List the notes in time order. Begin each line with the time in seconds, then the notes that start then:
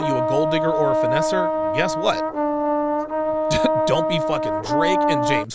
0.00 D#4
2.33 D4
3.08 D#4
4.68 D4